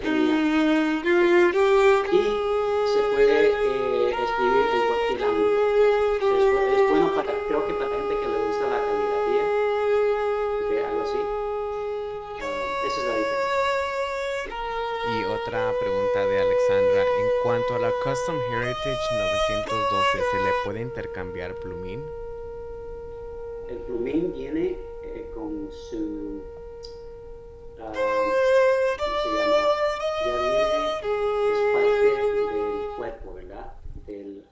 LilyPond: \new Staff \with { instrumentName = "violin" } { \time 4/4 \tempo 4 = 58 dis'4 f'8 g'8 gis'2 | ais'4 gis'4 g'4 gis'4~ | gis'1 | cis''2 ais'4 b'4~ |
b'2 dis''4 cis''8 b'8 | ais'1~ | ais'2. c''4 | d''4 dis''4 gis'2 | }